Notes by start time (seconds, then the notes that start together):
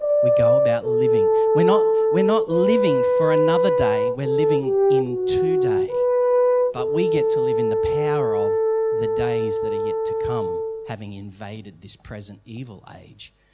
0.00 D5
0.83 A4
2.48 B4
4.22 A4
4.62 G4
5.05 F#4
5.88 B4
6.75 A4